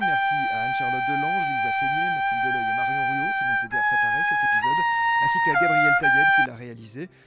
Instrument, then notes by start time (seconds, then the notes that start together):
trumpet
0.00 G5
3.70 G#5
4.62 A#5
5.53 F5
6.02 G5